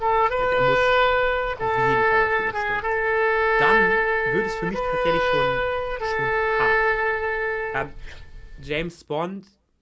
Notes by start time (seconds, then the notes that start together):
0.00 A4
0.30 B4
1.59 A4
2.53 G#4
2.82 A4
4.73 B4
5.99 A4